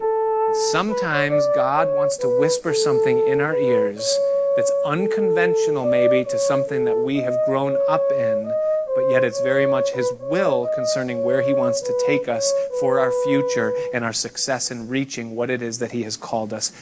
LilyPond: \new Staff \with { instrumentName = "horn" } { \time 4/4 \tempo 4 = 137 a'2 b'8 cis''8 d''4 | cis''4 b'4 a'2 | b'4 cis''2~ cis''16 a'8.~ | a'4~ a'16 d''4 cis''4 a'8.~ |
a'16 dis''4 cis''2 dis''8.~ | dis''16 c''4 cis''4. b'8 cis''8.~ | cis''16 dis''4 cis''4.~ cis''16 b'4 | cis''4 b'2. | }